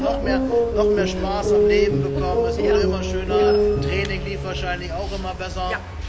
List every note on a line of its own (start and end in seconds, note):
0.00 0.23 C#4
0.25 0.48 C4
0.49 0.72 A#3
0.72 0.95 G#3
0.96 1.42 F#3
1.43 1.89 G#3
1.90 2.33 C#3
2.33 2.56 A#3
2.57 2.80 G#3
2.80 3.27 F#3
3.28 3.75 G#3
3.75 4.68 C#3